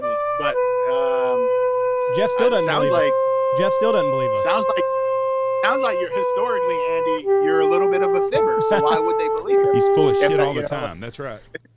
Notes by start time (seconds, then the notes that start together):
0.00 D5
0.52 B4
2.76 C5
6.09 B4
7.21 G4
8.30 A4
9.43 G4